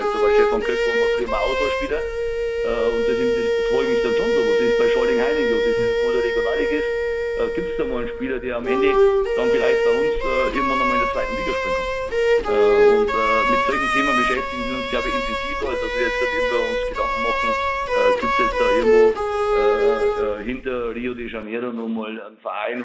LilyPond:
\new Staff \with { instrumentName = "viola" } { \time 4/4 \tempo 4 = 94 gis'4 ais'4 c''4 ais'4~ | ais'1~ | ais'1~ | ais'4. g'4 ais'4. |
c''8 cis''4 c''4. ais'8 gis'8~ | gis'8 cis''4 dis''4 cis''4.~ | cis''8 b'2 cis''4. | b'8 cis''8 b'8 a'8 gis'2 | }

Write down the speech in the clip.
Also bei Stefan Köck war man früher mal Auswahlspieler äh, und das, das folge ich dann schon so. Was ist bei Schalding-Heining los? Ist ein guter Regionalligist? Äh, Gibt es da mal einen Spieler, der am Ende dann vielleicht bei uns äh, irgendwann nochmal in der zweiten Liga spielen kann? Äh, und äh, mit solchen Themen beschäftigen wir uns, glaube ich, intensiver, als dass wir jetzt halt über uns Gedanken machen, äh, gibt es jetzt da irgendwo äh, äh, hinter Rio de Janeiro nochmal ein Verein,